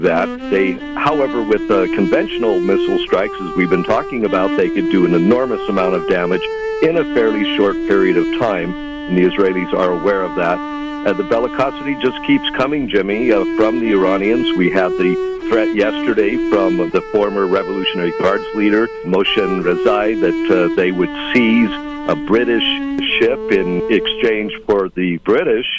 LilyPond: \new Staff \with { instrumentName = "viola" } { \time 4/4 \tempo 4 = 78 b8 c'8 d'4 e'4 f'4 | g'4. d'8 e'4 g'4 | a'4 d'4 e'4 d'4~ | d'1~ |
d'4 e'4 d'8 e'8 fis'4 | e'8 d'8 e'4 a'2~ | a'4 g'8 fis'8 e'4 d'4~ | d'4 cis'4 a2 | }